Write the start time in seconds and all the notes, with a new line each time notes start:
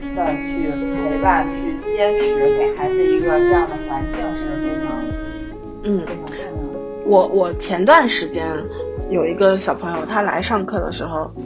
0.00 C#4
1.82 G#4
2.78 F#4
3.21 F4
3.68 D#4
5.51 G#4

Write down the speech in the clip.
的去陪伴，去坚持，给孩子一个这样的环境是非常，嗯，非常重要的。我我前段时间有一个小朋友，他来上课的时候